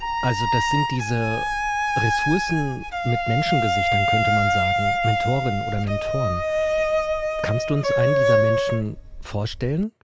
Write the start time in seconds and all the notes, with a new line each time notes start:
0.00 A#5
0.99 G#5
2.91 F5
5.87 D#5
7.83 C#5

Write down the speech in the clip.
Also das sind diese Ressourcen mit Menschengesichtern, könnte man sagen, Mentorinnen oder Mentoren. Kannst du uns einen dieser Menschen vorstellen?